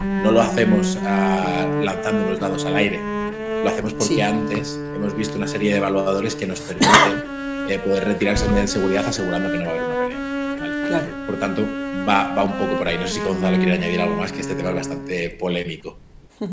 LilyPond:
\new Staff \with { instrumentName = "cello" } { \time 4/4 \tempo 4 = 126 g4 fis4 g4 d4 | a4 d4 gis4 a4 | d1~ | d2~ d16 d'4 cis'8.~ |
cis'16 ais4 b4 cis'4 d'8.~ | d'16 b4 cis'4 d'4 cis'8.~ | cis'2~ cis'16 c'8. ais8 gis8 | fis4 gis4 cis2 | }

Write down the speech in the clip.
no lo hacemos ah, lanzando unos dados al aire lo hacemos porque antes hemos visto una serie de evaluadores que nos permiten eh, poder retirar esas medidas de seguridad asegurando que no va a haber una pelea. Claro. Por tanto, va, va un poco por ahí. No sé si Gonzalo quiere añadir algo más, que este tema es bastante polémico.